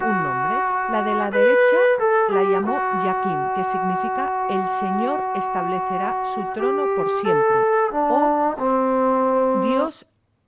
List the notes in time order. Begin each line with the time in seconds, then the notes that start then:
0.00 F#4
1.32 B4
1.98 A4
2.31 G4
2.66 F#4
6.58 G4
7.24 A4
7.91 D4
8.58 C4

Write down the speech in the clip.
un nombre. La de la derecha la llamó Yaquín, que significa el Señor establecerá su trono por siempre, o Dios